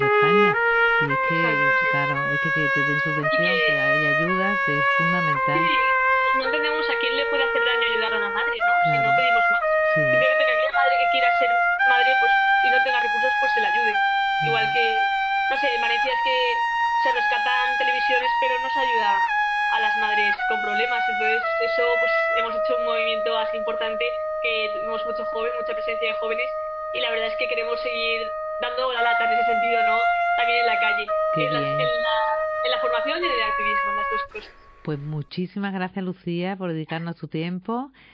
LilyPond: \new Staff \with { instrumentName = "trumpet" } { \time 4/4 \tempo 4 = 56 gis'8 ais'8 c''4 cis''4 dis''4 | cis''4 c''4 ais'2 | f''4 dis''4 f''4 g''4 | gis''4 g''4. gis''8 ais''4 |
gis''4 ais''4 gis''4 fis''4 | e''4 dis''2.~ | dis''2. f''4~ | f''4 dis''2 cis''4 | }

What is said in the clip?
de España. Y es que claro es que, que te den subvención que, haya ayudas es fundamental. Sí. no entendemos a quién le puede hacer daño ayudar a una madre no si no pedimos más. Simplemente que aquella madre que quiera ser madre pues y no tenga recursos pues se la ayude. Igual que no sé, en Valencia es que se rescatan televisiones, pero no se ayuda a las madres con problemas. Entonces, eso, pues hemos hecho un movimiento así importante que tenemos mucho joven, mucha presencia de jóvenes, y la verdad es que queremos seguir dando la lata en ese sentido, ¿no? También en la calle, en la, en, la, en la, formación y en el activismo, en las dos cosas. Pues muchísimas gracias, Lucía, por dedicarnos tu tiempo.